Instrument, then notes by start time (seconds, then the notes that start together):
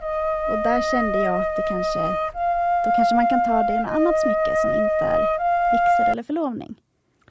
flute
0.00 D#5
2.33 F5
3.85 D#5
5.38 F5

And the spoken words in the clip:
Och där kände jag att det kanske, då kanske man kan ta det i något annat smycke som inte är vigsel eller förlovning.